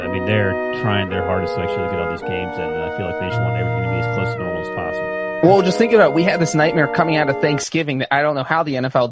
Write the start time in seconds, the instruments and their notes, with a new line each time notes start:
0.00 tuba B3, trombone D#4, horn F#4, trumpet D#5
1.07 tuba A#3, trombone G#4, horn B4, trumpet F5
1.65 tuba G#3
2.19 tuba A#3, trombone D4, horn A#4, trumpet F#5
2.75 trombone D#4
3.29 tuba A#2, trumpet F5
3.82 trombone D4
4.36 tuba F#3, trombone D#4, trumpet D#5
5.47 tuba G#3, horn B4, trumpet F5
6.53 tuba A#3, trombone D4, horn A#4
7.07 horn G#4